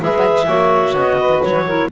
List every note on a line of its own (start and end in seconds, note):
0.00 0.47 G#3
0.00 0.47 G#4
0.00 0.45 B4
0.00 0.96 E5
0.45 0.93 A#3
0.45 1.65 F#4
0.45 1.16 C#5
0.93 1.40 B3
0.93 1.42 D#5
1.18 1.65 B4
1.42 1.88 F#3
1.42 1.88 C#5
1.65 1.88 E4
1.65 1.88 A#4